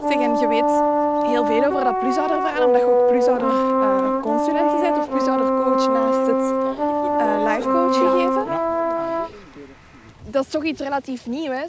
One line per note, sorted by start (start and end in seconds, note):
0.00 1.69 D4
1.69 2.53 F#4
2.53 3.38 B3
3.40 4.24 C4
4.24 5.07 D4
5.07 6.76 C4
6.76 7.60 D4
7.61 8.45 C4
8.45 9.30 E4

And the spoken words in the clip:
Zeg, en je weet heel veel over dat plusouderverhaal, omdat je ook plusouderconsulenten bent of plusoudercoach naast het eh lifecoach gegeven. Dat is toch iets relatief nieuw, hè?